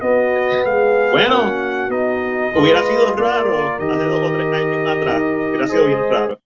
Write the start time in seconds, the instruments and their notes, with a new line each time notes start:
0.00 tuba B3, trombone B3, horn F#4, trumpet D#5
0.64 tuba G#3, horn G#4, trumpet F5
1.26 tuba A#3, trombone C#4, horn F#4, trumpet F#5
1.88 tuba B3, trombone D#4, trumpet D#5
2.54 tuba G#3, trombone F4, horn B4
3.17 tuba A#3, horn A#4, trumpet D5
3.78 tuba D#3, trombone G4, trumpet D#5
5.07 tuba D#4
5.68 tuba G#3, trombone G#4, horn C5